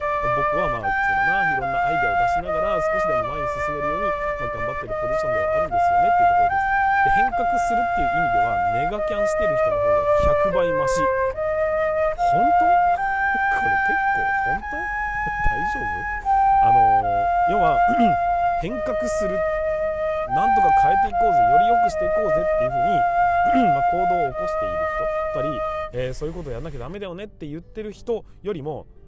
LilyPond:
\new Staff \with { instrumentName = "flute" } { \time 4/4 \tempo 4 = 74 d''4 g''4 f''4 dis''4 | d''2 dis''4 f''4 | g''4 f''2 dis''4 | d''4 c''4 dis''4 f''4 |
g''2 gis''2 | g''4 f''2 dis''4~ | dis''4 g''4 f''4 dis''4 | f''2 dis''2 | }